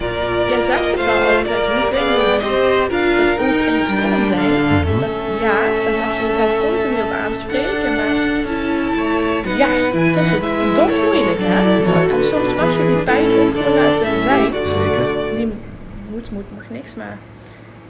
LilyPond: <<
  \new Staff \with { instrumentName = "violin" } { \time 4/4 \tempo 4 = 124 d''4. dis''8 f''4 d''4 | f''8 g''8 dis''4 f''4 g''4~ | g''4 f''4 e''2~ | e''2.~ e''8 fis''8~ |
fis''4. a''2 fis''8~ | fis''8 gis''8 fis''8 e''4 cis''4 d''8~ | d''8 cis''8 b'2 a'4 | d''4 e''4 d''2 | }
  \new Staff \with { instrumentName = "violin" } { \time 4/4 ais'2 c''4 ais'4 | d''4 c''4 ais'2~ | ais'4 a'2.~ | a'1~ |
a'2~ a'8 cis''4 b'8~ | b'2~ b'8 a'4.~ | a'2 gis'4 e'4 | a'4. g'8 fis'2 | }
  \new Staff \with { instrumentName = "viola" } { \time 4/4 f'2.~ f'8 g'8 | gis'4 g'4 f'4 dis'4 | d'2 cis'2~ | cis'2.~ cis'8 d'8~ |
d'4. e'2 dis'8~ | dis'8 e'8 dis'8 e'2 d'8 | e'8 fis'4 d'8 b8 e'16 d'16 cis'4 | d'4 cis'4 a2 | }
  \new Staff \with { instrumentName = "cello" } { \time 4/4 ais,4 ais4 a4 ais4 | b4 c'4 d'4 dis'4 | g4 d4 a2~ | a2.~ a8 d'8~ |
d'4. cis'4 a4 b8~ | b8 e4 gis4 a8 gis8 fis8~ | fis8 e8 d8 b,8 e4 a,4 | d4 a,4 d2 | }
>>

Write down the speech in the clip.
jij zegt het wel altijd, hoe kun je die, dat oog in de storm zijn? Mhm. Dat ja, daar mag je jezelf continu op aanspreken, maar ja, is ook verdomd moeilijk hè? Ja, En soms mag je die pijn ook gewoon laten zijn. zeker. Die moet, moet, mag niks, maar.